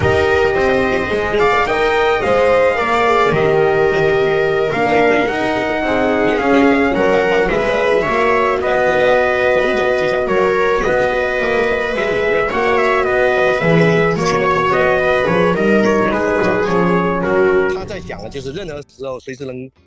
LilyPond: <<
  \new Staff \with { instrumentName = "trumpet" } { \time 4/4 \tempo 4 = 108 dis''2~ dis''8 f''8 g''4 | f''2 dis''2~ | dis''8 f''4 fis''2 f''8~ | f''8 fis''4 e''2 dis''8~ |
dis''2~ dis''8 cis''4 dis''8~ | dis''4. e''4 fis''8 e''8 dis''8~ | dis''8 e''4 cis''4 dis''4 cis''8 | dis''8 cis''8 b'4 cis''4 ais'4 | }
  \new Staff \with { instrumentName = "viola" } { \time 4/4 ais'4 c''4. d''8 dis''4~ | dis''4 d''4 ais'2~ | ais'2~ ais'8 gis'4.~ | gis'8 ais'4 b'4 cis''4 b'8~ |
b'2~ b'8 ais'4 b'8~ | b'2~ b'8 cis''4 b'8~ | b'4. cis''4. b'4 | ais'4 gis'2 fis'4 | }
  \new Staff \with { instrumentName = "horn" } { \time 4/4 g'2 gis'4 ais'4 | c''4 ais'8 gis'8 g'2~ | g'8 d'4 dis'2 cis'8~ | cis'4. gis'4 fis'4.~ |
fis'1~ | fis'4. gis'4 fis'4.~ | fis'8 gis'4 fis'2 gis'8 | dis'2 cis'2 | }
  \new Staff \with { instrumentName = "double bass" } { \time 4/4 dis'4 c'4 gis4 dis'4 | gis4 ais4 dis2~ | dis8 ais4 dis'4 c'4 cis'8~ | cis'8 fis4 gis4 ais4 b8~ |
b2~ b8 fis4 b8~ | b8 ais4 gis4 ais4 b8~ | b8 e4 ais4 b4 f8 | g4 gis8 fis8 f4 fis4 | }
>>